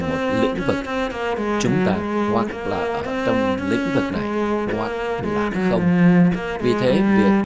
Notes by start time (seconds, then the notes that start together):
0.00 C4
0.58 C#4
0.85 C4
1.11 A#3
1.37 G#3
1.66 F#3
1.92 G#3
2.51 A#3
3.04 C4
3.58 C#4
4.13 G#3
4.71 A#3
5.24 G#3
5.54 F#3
5.76 F3
6.34 A#3
6.59 G#3
6.89 G3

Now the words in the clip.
một lĩnh vực. Chúng ta hoặc là ở trong lĩnh vực này, hoặc là không. Vì thế, việc